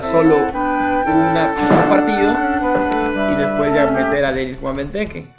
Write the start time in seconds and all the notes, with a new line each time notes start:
0.00 C4 E4 A4 E5
0.25 F#5
0.51 B3 D4 B4 G5
1.03 C#4 E4 A4
1.54 D4 F#5
2.38 C#4
2.60 B3 B4
2.87 A3
3.13 G3 E5
3.64 A3 C#4 A4
3.93 G4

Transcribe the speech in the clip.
solo una, un partido y después ya meter a Denis o a Benteke.